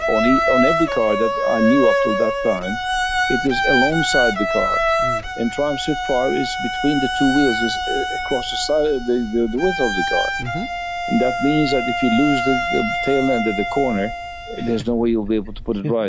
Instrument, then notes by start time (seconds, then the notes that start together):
violin
0.00 E5
0.87 C#5
2.62 F#5
3.49 G5
3.92 F#5
4.35 E5
5.23 F#5
9.57 G5
10.45 F5